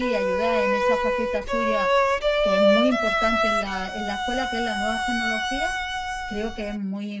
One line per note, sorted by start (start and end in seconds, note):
0.00 1.44 B4
1.47 2.20 C#5
2.21 2.91 D5
2.91 3.64 E5
3.66 6.77 F#5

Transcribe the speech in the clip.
y ayudar en esa faceta suya que es muy importante en la, en la escuela, que es las nuevas tecnologías. Creo que es muy,